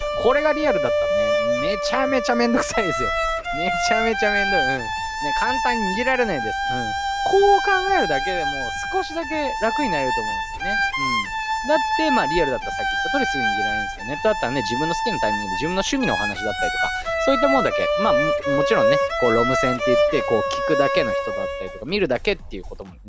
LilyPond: \new Staff \with { instrumentName = "violin" } { \time 4/4 \tempo 4 = 88 d''1 | e''4 f''4 g''4 a''4~ | a''4 g''2.~ | g''4. a''2 g''8 |
c'''8 a''2 g''4.~ | g''8 a''2. gis''8 | fis''4 e''4 d''4 cis''4 | e''4 d''8 cis''2~ cis''8 | }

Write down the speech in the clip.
これがリアルだったらね、めちゃめちゃめんどくさいですよ。めちゃめちゃめんどい。うん。ね、簡単に逃げられないです。うん。こう考えるだけでも少しだけ楽になれると思うんですよね。うん。だって、まあリアルだったらさっき言った通りすぐに逃げられるんですけど、ネットだったらね、自分の好きなタイミングで自分の趣味のお話だったりとか、そういったものだけ、まあもちろんね、こうロム線って言って、こう聞くだけの人だったりとか、見るだけっていうことも